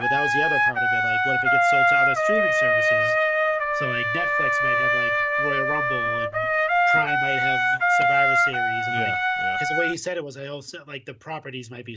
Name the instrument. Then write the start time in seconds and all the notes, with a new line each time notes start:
trumpet
0.00 G#5
0.74 F#5
1.44 F5
2.15 D#5
3.59 D5
6.32 D#5
6.68 F5
7.06 F#5
7.80 F5
8.52 F#5